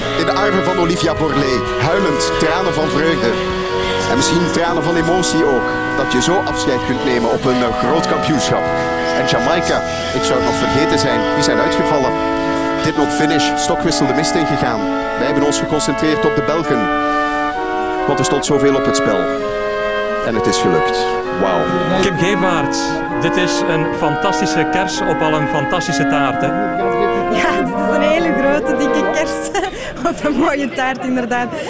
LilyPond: <<
  \new Staff \with { instrumentName = "flute" } { \time 4/4 \tempo 4 = 65 e''4 dis''4 cis''2~ | cis''4 b'2. | dis''4 e''2.~ | e''2 fis''4 e''4~ |
e''2 fis''2 | e''4 dis''4 fis''4 gis''4~ | gis''2 fis''4 gis''4 | f''2 dis''8 cis''8 c''8 cis''8 | }
  \new Staff \with { instrumentName = "oboe" } { \time 4/4 cis''4 b'2. | ais'4 fis'2. | b'8 a'8 gis'2 a'4~ | a'2. gis'4 |
a'4 cis''4 d''4 ais'8 c''8 | cis''4 c''4 cis''4 dis''4 | cis''8 ais'8 b'8 ais'4. gis'4~ | gis'4 cis''8 c''8 ais'8 gis'8 g'4 | }
  \new Staff \with { instrumentName = "clarinet" } { \time 4/4 gis'4. fis'8 gis'4 fis'4~ | fis'8 e'8 dis'2. | b2. cis'4 | d'4 e'4 d'4 b4 |
cis'8 e'8 a'2 fis'4 | gis'2 fis'2 | e'4 f'4 dis'2 | cis'8 dis'8 f'4 ais4 dis'4 | }
  \new Staff \with { instrumentName = "bassoon" } { \time 4/4 cis'4 gis4 e4 fis4 | fis,4 b,2 b8 a8 | gis8 fis8 e2 a4 | b4 cis'4 d'2 |
cis'4 a4 d'4 dis'4 | cis'4 gis4 ais4 c'4 | cis'4 d'4 dis'4 c'4 | cis'8 c'8 ais8 gis8 g8 f8 dis4 | }
>>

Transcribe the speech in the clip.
in de armen van Olivia Borlée. Huilend, tranen van vreugde. En misschien tranen van emotie ook. Dat je zo afscheid kunt nemen op een eh, groot kampioenschap. En Jamaica, ik zou het nog vergeten zijn, die zijn uitgevallen. Did not finish, stokwissel de mist ingegaan. Wij hebben ons geconcentreerd op de Belgen. Want er stond zoveel op het spel. En het is gelukt. Wauw. Kim Gevaert, dit is een fantastische kers op al een fantastische taart. Hè? Ja, dit is een hele grote, dikke kers op een mooie taart inderdaad.